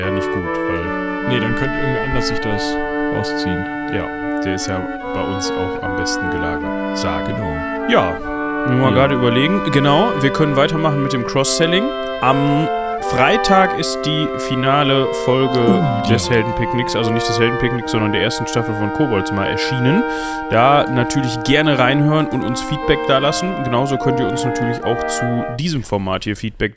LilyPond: <<
  \new Staff \with { instrumentName = "flute" } { \time 4/4 \tempo 4 = 75 d''2 e''4 fis''4~ | fis''1~ | fis''16 e''2 d''4.~ d''16~ | d''2~ d''16 e''4 f''8.~ |
f''16 g''4 e''2 f''8.~ | f''16 a''4 f''8 g''2~ g''16~ | g''1~ | g''4 f''2 dis''4 | }
  \new Staff \with { instrumentName = "oboe" } { \time 4/4 a'1~ | a'2~ a'16 cis''4 fis'8.~ | fis'16 b'4 a'8 g'8 fis'4 b'8.~ | b'2~ b'16 c''4.~ c''16~ |
c''16 d''4 c''2~ c''8.~ | c''4~ c''16 d''4 ais'4.~ ais'16~ | ais'1 | c''2 ais'8 gis'8 g'4 | }
  \new Staff \with { instrumentName = "clarinet" } { \time 4/4 fis'8 e'8 d'4. cis'8 d'4~ | d'2~ d'16 cis'4 d'8.~ | d'4~ d'16 cis'4 d'4.~ d'16~ | d'16 g'2. a'8.~ |
a'16 g'2. c'8.~ | c'16 f'2 dis'4.~ dis'16~ | dis'1~ | dis'2 d'4 ais4 | }
  \new Staff \with { instrumentName = "bassoon" } { \time 4/4 d8 e8 fis8 g8 a4 d4~ | d4~ d16 d'8 cis'8 b8 ais8 b8 a16~ | a16 g4 a4 d4 g8.~ | g2~ g16 c'4 b8 a16~ |
a16 b4 c'4. ais8 a8 g16~ | g16 f4 ais4 dis'4.~ dis'16~ | dis'16 dis4.~ dis16 dis'4 d'4 | c'8 ais8 gis4 ais4 dis4 | }
>>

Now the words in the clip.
ja nicht gut, weil. Nee, dann könnte irgendwer anders sich das rausziehen. Ja, der ist ja bei uns auch am besten gelagert sagen. Genau. Ja, wir mal ja. gerade überlegen. Genau, wir können weitermachen mit dem Cross-Selling. Am Freitag ist die finale Folge uh, des ja. Heldenpicknicks, also nicht des Heldenpicknicks, sondern der ersten Staffel von Kobolds mal erschienen. Da natürlich gerne reinhören und uns Feedback dalassen. Genauso könnt ihr uns natürlich auch zu diesem Format hier Feedback